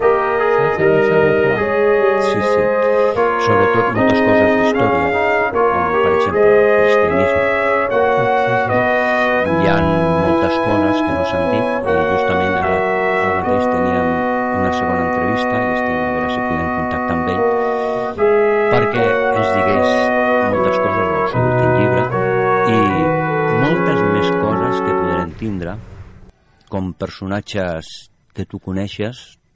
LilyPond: <<
  \new Staff \with { instrumentName = "trumpet" } { \time 4/4 \tempo 4 = 76 dis''1 | cis''4 dis''4 f''4 cis''4 | dis''4 e''4 fis''4 dis''4 | gis''2. fis''4 |
e''4 dis''2.~ | dis''2. e''4 | fis''8 e''8 dis''4 cis''4 b'4 | cis''4 b'2 a'4 | }
  \new Staff \with { instrumentName = "horn" } { \time 4/4 ais'4 dis'4 cis''4 c''4 | ais'4 gis'2 ais'4 | c''4 cis''2 b'4~ | b'2 cis''2 |
ais'4 b'2.~ | b'1 | cis''4. b'4 ais'8 fis'4 | ais'4 b'8 a'8 gis'4 fis'4 | }
  \new Staff \with { instrumentName = "trombone" } { \time 4/4 g'8 gis'8 ais'4 gis'2 | f'4 dis'4 cis'8 dis'8 f'8 g'8 | gis'2 fis'2 | e'2. fis'4~ |
fis'1~ | fis'2. gis'4 | fis'2 e'4 dis'4 | fis'2 cis'2 | }
  \new Staff \with { instrumentName = "tuba" } { \time 4/4 ais4 g4 gis8 g8 gis4 | ais4 c'4 cis'4 ais4 | gis4 cis'4 ais4 b4 | e4 e'8 dis'8 cis'8 b8 ais4 |
fis4 b2.~ | b2 ais4 gis4 | ais4 b4 fis4 b,4 | fis4 dis4 f4 fis4 | }
>>